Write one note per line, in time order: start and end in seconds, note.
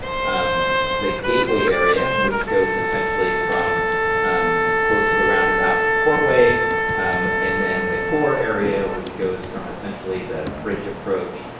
0.02 1.22 C5
1.22 1.46 B4
1.46 1.70 C5
1.71 1.95 D5
1.95 2.31 C5
2.31 2.43 A#4
2.46 9.00 A4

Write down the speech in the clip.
Um, The gateway area, which goes essentially from um, close to the roundabout Portway, um, and then the core area, which goes from essentially the bridge approach